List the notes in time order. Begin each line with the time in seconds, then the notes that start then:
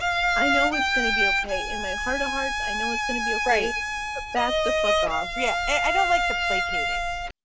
0.00 F5
0.71 G5
1.48 G#5
4.35 D#5
5.10 F5